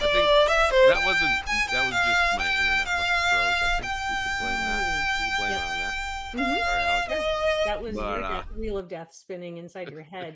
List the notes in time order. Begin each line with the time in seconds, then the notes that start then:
0.00 D5
0.48 E5
0.70 C5
0.94 G5
1.46 G#5
1.68 G5
1.91 F5
2.38 G5
2.85 F5
3.82 G5
6.37 F5
7.08 D#5